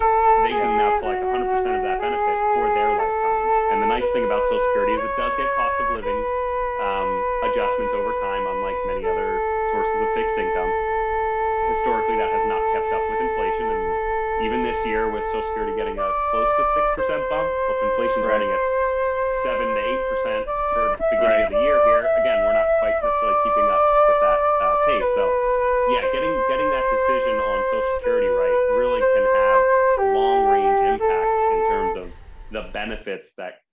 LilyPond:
\new Staff \with { instrumentName = "flute" } { \time 4/4 \tempo 4 = 60 a'8 gis'8 fis'4 gis'4 a'4 | b'4 cis''4 b'2~ | b'4 a'2.~ | a'1 |
d''4 c''2.~ | c''8 d''8 e''8 d''8 e''4 d''4~ | d''4 b'4 c''2 | b'4 c''4 g'4 a'4 | }